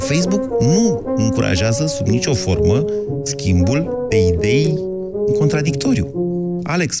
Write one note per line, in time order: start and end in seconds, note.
0.00 0.25 C#4
0.26 0.50 C4
0.50 1.01 A#3
1.05 1.54 C4
1.54 2.06 C#4
2.07 2.53 F#3
2.53 3.04 G#3
3.08 3.58 C#3
3.58 3.84 C#4
3.85 4.09 B3
4.09 4.35 A3
4.37 4.62 G#3
4.62 5.13 F#3
5.13 5.64 G#3
5.65 6.14 C#3
6.14 6.65 F3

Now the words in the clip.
Facebook nu încurajează sub nicio formă schimbul de idei în contradictoriu. Alex,